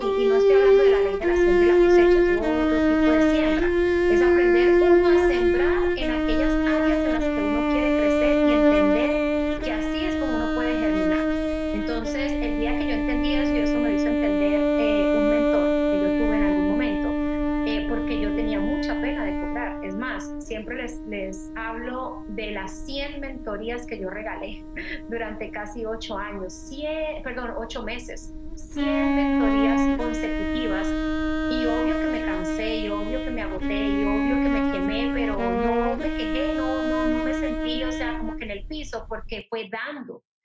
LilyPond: \new Staff \with { instrumentName = "viola" } { \time 4/4 \tempo 4 = 50 g'4 f'4 dis'4 f'4~ | f'4 dis'4 d'2 | dis'2 d'2~ | d'1~ |
d'4 dis'2.~ | dis'1 | cis'4 dis'2. | cis'4. ais8 dis'2 | }